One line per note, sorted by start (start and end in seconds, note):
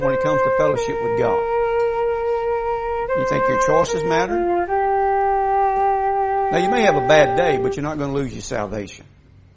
0.00 0.74 C5
0.74 3.08 A#4
3.08 3.86 C5
3.87 4.26 A#4
4.26 4.65 F4
4.68 7.79 G4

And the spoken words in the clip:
when it comes to fellowship with God? You think your choices matter? Now you may have a bad day, but you're not going to lose your salvation.